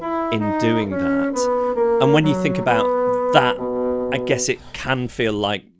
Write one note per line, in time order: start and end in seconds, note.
0.00 0.39 E4
0.39 0.84 D#4
0.90 1.32 C#4
1.32 1.75 B3
1.75 2.19 A#3
2.23 2.66 F#3
2.66 3.55 B3
3.56 4.46 B2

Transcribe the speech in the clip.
in doing that. And when you think about that, I guess it can feel like